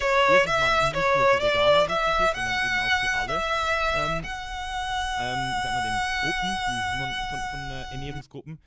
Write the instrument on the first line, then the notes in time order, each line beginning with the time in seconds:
violin
0.00 C#5
0.46 E5
0.93 C#5
1.40 D5
1.88 E5
2.34 F#5
3.27 E5
4.23 F#5